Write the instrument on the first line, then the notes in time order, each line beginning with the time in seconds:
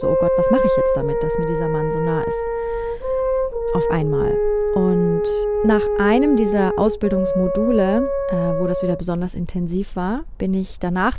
horn
0.00 C5
0.99 A#4
3.00 C5
3.51 A#4
3.98 G#4
7.01 C#5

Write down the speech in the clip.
So, oh Gott, was mache ich jetzt damit, dass mir dieser Mann so nah ist? Auf einmal. Und nach einem dieser Ausbildungsmodule, äh, wo das wieder besonders intensiv war, bin ich danach